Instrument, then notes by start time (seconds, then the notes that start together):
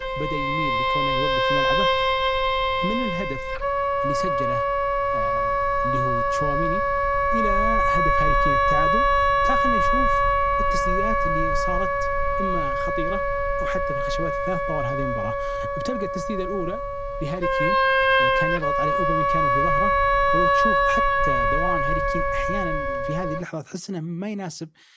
oboe
0.00 C5
3.59 C#5
17.41 C5
18.60 C#5